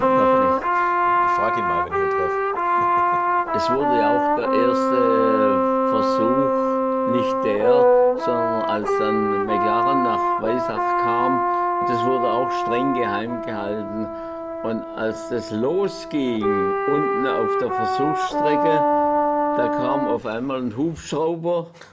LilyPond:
\new Staff \with { instrumentName = "trombone" } { \time 4/4 \tempo 4 = 95 c'4 f'2 g'4 | f'4. e'8 d'4 c'4~ | c'1 | b4 e'4 g'4 f'4~ |
f'8 e'8 f'2.~ | f'4 e'2.~ | e'2 g'2 | fis'4 d'2. | }